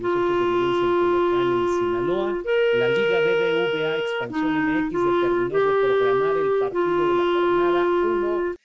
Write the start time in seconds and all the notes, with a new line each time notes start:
0.00 F4
2.44 A#4
4.29 D#4
4.91 F4
5.50 G4
6.72 F4